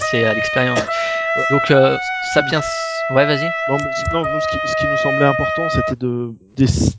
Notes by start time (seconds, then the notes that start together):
0.00 D#5
0.86 E5
1.68 F#5
2.54 E5
4.23 D#5